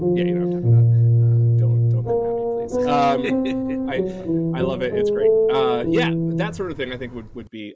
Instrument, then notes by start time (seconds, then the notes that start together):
tuba
0.00 F3
0.62 A#2
2.06 A#3
2.71 B3
3.28 C4
3.96 F#3
4.25 E3
4.58 F#3
4.90 G#3
5.18 A3
5.83 E3